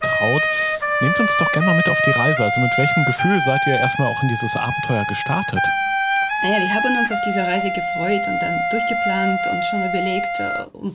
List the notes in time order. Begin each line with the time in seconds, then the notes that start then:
0.01 D#5
0.80 D5
1.59 D#5
2.36 F5
3.18 G5
3.93 G#5
5.55 G5
6.29 G#5
7.10 F5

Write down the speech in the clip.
traut. Nehmt uns doch gerne mal mit auf die Reise. Also mit welchem Gefühl seid ihr erstmal auch in dieses Abenteuer gestartet? Naja, wir haben uns auf diese Reise gefreut und dann durchgeplant und schon überlegt, äh, um